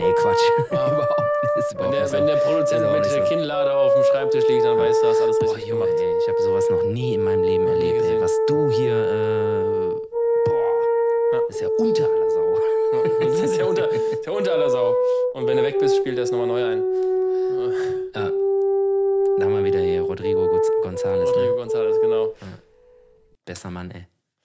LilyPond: \new Staff \with { instrumentName = "horn" } { \time 4/4 \tempo 4 = 86 ais'4 d''4. cis''8 d''4~ | d''4 cis''4 a'2 | ais'2 a'2~ | a'2~ a'8 ais'4.~ |
ais'8 a'2.~ a'8~ | a'8 b'4. a'8 g'8 fis'4~ | fis'2 g'2~ | g'4 a'4 b'4 a'4 | }